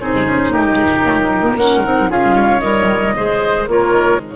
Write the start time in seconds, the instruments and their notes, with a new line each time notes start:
0.00 bassoon C4, clarinet D#4, oboe G#4, flute C5
0.24 bassoon C#4
0.52 bassoon D#4, oboe G4, flute A#4
1.55 bassoon A#3, clarinet C#4, oboe A#4, flute F#5
1.84 bassoon C4, clarinet D#4
2.09 bassoon C#4, clarinet F4, oboe G#4, flute F5
2.35 oboe C#5
2.60 bassoon G3, clarinet A#4, flute D#5
3.16 bassoon G#3, clarinet G#4, oboe C5
3.67 bassoon A#3, clarinet F4, oboe A#4, flute C#5